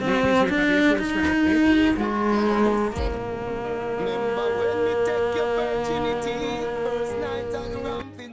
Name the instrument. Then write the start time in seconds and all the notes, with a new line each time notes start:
cello
0.00 C4
0.49 D4
0.98 D#4
1.96 G#3
2.91 A#3